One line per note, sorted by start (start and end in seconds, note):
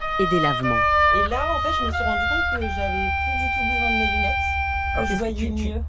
0.00 0.62 D#5
0.62 1.28 D5
1.30 1.92 D#5
1.92 2.57 F5
2.60 5.23 G5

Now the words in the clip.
et des lavements. Et là, en fait, je me suis rendu compte que j'avais plus du tout besoin de mes lunettes. Que je voyais tu, mieux.